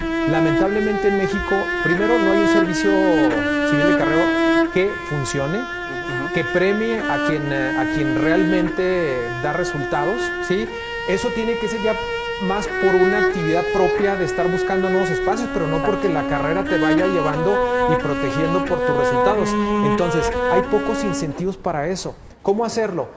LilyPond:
\new Staff \with { instrumentName = "cello" } { \time 4/4 \tempo 4 = 90 e'4 g'4 f'4 e'4 | dis'4 d'4 e'4 f'4~ | f'2~ f'8 d'8 dis'4~ | dis'4 f'2. |
ais'2. fis'4 | gis'4 fis'2 cis'4~ | cis'4 dis'8 cis'8 b4 cis'4 | b4 gis4 ais8 b8 cis'4 | }